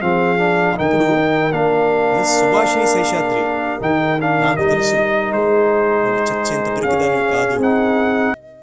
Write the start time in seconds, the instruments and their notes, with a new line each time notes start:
0.00 tuba F3, trombone C4, horn G#4, trumpet F5
0.37 trombone D4
0.75 tuba D#3, trombone D#4, horn A#4, trumpet G5
1.51 tuba A#3, trombone D4, trumpet F5
3.80 tuba D#3, trombone D#4, trumpet G5
4.19 trombone D4, trumpet F5
4.56 tuba G3, trombone D#4, trumpet D#5
5.32 tuba G#3, horn G#4, trumpet C5
6.82 tuba C#4, trombone C#4, trumpet F5
7.58 tuba C4, trombone D#4, trumpet F#5